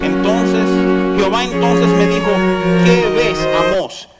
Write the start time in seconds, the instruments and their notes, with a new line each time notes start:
0.00 cello F#3, viola A#3, violin C#4 F#4
1.49 cello F3, viola C#4, violin G#4 C#5
2.22 cello F#3, viola F#4, violin A#4
2.61 cello F3
2.99 cello D#3, violin D#5
3.38 violin C5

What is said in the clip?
Entonces, Jehová entonces me dijo, ¿qué ves, Amós?